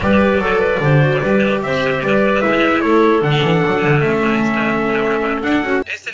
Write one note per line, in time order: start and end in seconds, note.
0.00 0.38 G3
0.00 0.40 G4
0.00 0.41 B4
0.00 1.62 D5
0.38 0.78 F#3
0.38 0.80 A4
0.38 0.60 A4
0.60 0.80 B4
0.80 1.20 D3
0.80 1.01 G4
0.80 1.21 C5
1.01 1.22 F#4
1.21 1.62 G3
1.21 2.42 G4
1.21 1.61 B4
1.62 2.02 C4
1.62 2.04 C5
1.62 2.02 E5
2.02 2.42 G3
2.02 2.81 B4
2.02 2.40 D5
2.40 2.83 G#3
2.40 3.21 E4
2.40 2.81 E5
2.81 3.21 A3
2.81 5.83 A4
2.81 3.21 C#5
3.21 3.41 D3
3.21 4.02 D4
3.21 4.00 F#5
3.43 3.63 E3
3.65 3.84 F#3
3.84 4.01 D3
4.00 5.42 A3
4.00 5.43 C#4
4.00 5.41 E5
5.42 5.63 D4
5.42 5.82 F#5
5.63 5.83 C#4
5.63 5.83 F#4